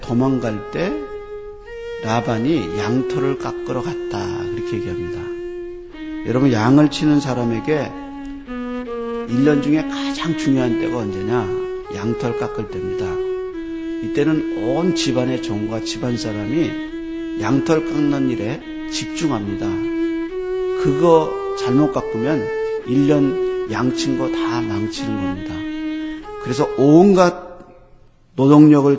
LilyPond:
\new Staff \with { instrumentName = "viola" } { \time 4/4 \tempo 4 = 71 gis'2 ais'4 gis'8 fis'8 | f'2. dis'4 | cis'2 b8 ais8 b8 cis'8 | dis'8 e'8 fis'4 gis'4 fis'4 |
e'2. dis'4 | e'2 dis'4 e'4 | fis'4 g'4 a'4 fis'4 | e'4. cis'8 dis'4 gis'4 | }